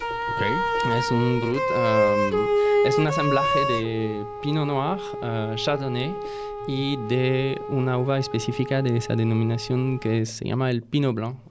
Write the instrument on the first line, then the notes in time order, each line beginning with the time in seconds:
violin
0.00 A#4
1.54 C5
2.31 G#4
3.08 C#5
3.83 G#4